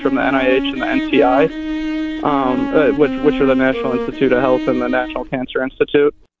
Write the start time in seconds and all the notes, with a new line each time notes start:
0.00 C#4
0.75 D#4
1.10 C#4
1.49 D#4
2.25 C#4
3.00 C4
3.72 A#3
4.11 D#4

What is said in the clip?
from the NIH and the NCI, um, uh, which, which are the National Institute of Health and the National Cancer Institute.